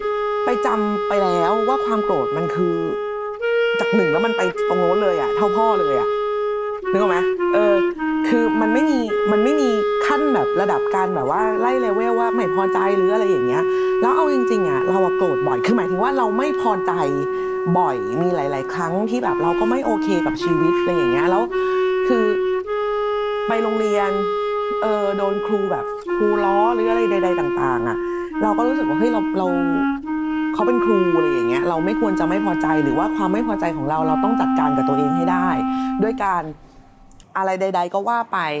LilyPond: \new Staff \with { instrumentName = "clarinet" } { \time 4/4 \tempo 4 = 53 gis'2. ais'4 | gis'2 fis'8 f'8 dis'4 | gis'2 fis'2~ | fis'1~ |
fis'4 f'8 dis'8 f'4 fis'4 | gis'2. f'4~ | f'4 dis'4 cis'8 dis'8 f'4 | dis'2 c'2 | }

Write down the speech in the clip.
ไปจำไปแล้วว่าความโกรธมันคือจากหนึ่งแล้วมันไปตรงโน้นเลยอะเท่าพ่อเลยอะนึกออกไหมเออคือมันไม่มีมันไม่มีขั้นแบบระดับการแบบว่าไล่เลเวลว่าไม่พอใจหรืออะไรอย่างเงี้ยแล้วเอาจริง ๆอะเราโกรธบ่อยคือหมายถึงว่าเราไม่พอใจบ่อยมีหลาย ๆ ครั้งที่แบบเราก็ไม่โอเคกับชีวิตอะไรอย่างเงี้ยแล้วคือไปโรงเรียนเออโดนครูแบบครูล้อหรืออะไรใด ๆ ต่าง ๆ อะเราก็รู้สึกว่าเฮ้ยเราเราเขาเป็นครูอะไรอย่างเงี้ยเราไม่ควรจะไม่พอใจหรือว่าความไม่พอใจของเราเราต้องจัดการกับตัวเองให้ได้ด้วยการอะไรใด ๆ ก็ว่าไป